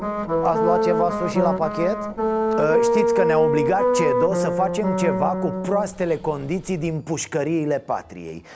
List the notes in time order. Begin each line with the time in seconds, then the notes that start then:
0.00 G#3
0.26 E3
0.52 A3
1.07 G#3
1.33 F#3
1.60 G#3
2.16 A3
2.67 A#3
3.76 B3
4.29 F3
4.81 F#3